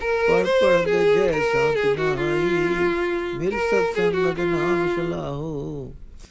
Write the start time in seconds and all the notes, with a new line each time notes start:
0.00 A#4
0.43 C5
0.85 G#4
1.32 A#4
1.75 G#4
1.97 F#4
2.16 F4
3.50 A#4
3.94 G#4
4.13 F#4
4.37 F4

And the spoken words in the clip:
ਪੜ ਪੜਦ ਜੈ ਸਾਤ ਨਾਈ ਮਿਲ ਸਤ ਸੰਗਤ ਨਾਮ ਸਲਾਹੋ